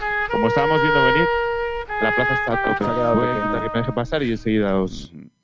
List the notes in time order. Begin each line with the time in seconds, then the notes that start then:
0.00 G#4
0.28 A#4
1.88 G#4
2.51 G4
2.80 D#4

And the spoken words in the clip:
como estábamos viendo venir, la plaza está a tope. Se ha quedado Voy a pequeña. intentar que me deje pasar y enseguida os,